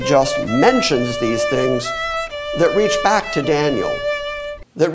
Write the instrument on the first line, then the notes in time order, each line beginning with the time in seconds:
violin
0.00 C5
0.22 D5
0.47 E5
0.90 D5
1.83 E5
2.30 D5
3.23 E5
3.42 D5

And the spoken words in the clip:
just mentions these things that reach back to Daniel, that